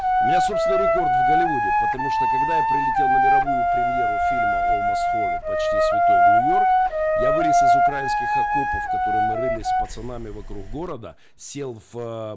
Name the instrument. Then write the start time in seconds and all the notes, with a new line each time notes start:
flute
0.00 F#5
0.51 E5
0.97 F#5
1.45 G#5
1.96 A5
2.95 G5
3.44 F5
5.41 D#5
5.91 F5
6.39 F#5
6.90 D#5
7.38 F5
7.88 G#5
8.86 F#5
9.33 E5
9.62 F#5